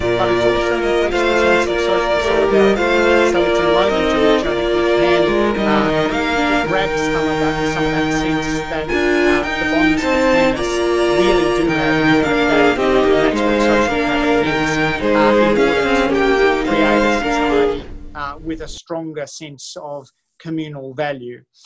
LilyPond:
<<
  \new Staff \with { instrumentName = "violin" } { \time 4/4 \tempo 4 = 108 d''4. dis''8 f''4 d''4~ | d''8 dis''8 f''4 d''4 dis''4 | d''2 dis''4 f''4 | g''1 |
gis''4 g''4 a''4 ais''4~ | ais''4 g''4 f''4 dis''4 | f''2 g''4 c''4 | f''4 g''4 f''2 | }
  \new Staff \with { instrumentName = "violin" } { \time 4/4 ais'2 c''4 ais'4~ | ais'4 c''4 ais'4. a'8 | ais'1~ | ais'1~ |
ais'2 c''4 d''4~ | d''4 ais'4. gis'8 g'4 | c''4 ais'2 gis'4~ | gis'4 g'4 c''4 ais'8 gis'8 | }
  \new Staff \with { instrumentName = "viola" } { \time 4/4 f'1 | g'4 f'2 dis'4 | f'2 dis'4. d'8 | dis'1 |
f'4 dis'2 f'4~ | f'4 dis'4 d'4 dis'4~ | dis'4 d'4 dis'2 | cis'4. dis'4. d'4 | }
  \new Staff \with { instrumentName = "cello" } { \time 4/4 ais,4 ais4 a4 ais4 | a8 g8 a4 ais4 c'4 | ais4. gis8 g8 dis8 ais4 | dis1 |
d'4 dis'4 c'4 ais4~ | ais4 dis4 ais4 c'8 ais8 | gis4 ais4 dis4 gis4 | cis'8 c'8 ais4 gis4 ais4 | }
>>